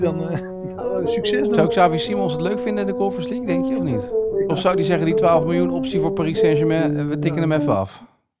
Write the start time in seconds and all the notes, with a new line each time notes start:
0.00 F#3
0.80 B3
1.03 A#3
1.21 G#3
1.65 A#3
2.05 B3
3.46 C4
3.90 B3
4.10 A3
4.32 G3
4.49 F#3
4.69 G3
5.08 A3
5.32 B3
5.50 C4
5.91 G3
6.35 A3
6.76 D3
7.54 D4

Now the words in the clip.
Dan, uh, nou, succes dan. Zou Xavi Simons het leuk vinden in de Conference League, denk je, of niet? Ja. Of zou die zeggen, die 12 miljoen optie voor Paris Saint-Germain, we tikken ja. hem even af?